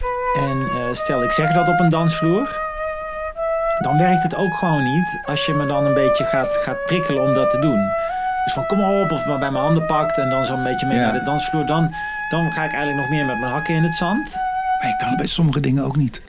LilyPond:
\new Staff \with { instrumentName = "flute" } { \time 4/4 \tempo 4 = 126 b'4 cis''4 dis''4 f''4 | dis''2. e''4 | fis''4 gis''2 cis''4 | d''4 e''8 d''8 cis''4 d''4 |
e''4 fis''4 e''2 | d''8 dis''8 e''4 fis''2~ | fis''4 gis''2.~ | gis''2 fis''2 | }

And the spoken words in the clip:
En eh, stel ik zeg dat op een dansvloer. Dan werkt het ook gewoon niet. Als je me dan een beetje gaat, gaat prikkelen om dat te doen. Dus van kom op. Of maar bij mijn handen pakt. En dan zo'n beetje mee Ja. naar de dansvloer. Dan, dan ga ik eigenlijk nog meer met mijn hakken in het zand. Maar je kan het bij sommige dingen ook niet.